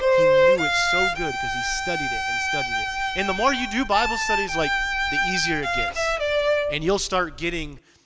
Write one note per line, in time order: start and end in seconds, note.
0.00 0.57 C5
0.57 1.15 F5
1.15 3.89 G5
3.90 4.47 A5
4.47 5.62 G5
5.62 5.91 F5
5.95 6.19 E5
6.19 6.77 D5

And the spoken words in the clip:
He knew it so good because he studied it and studied it. And the more you do Bible studies, like the easier it gets. And you'll start getting